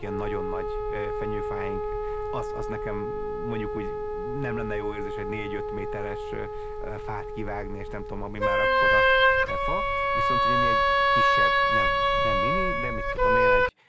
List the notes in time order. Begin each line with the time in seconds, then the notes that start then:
0.00 G#4
8.40 C5
9.47 C#5
13.17 B4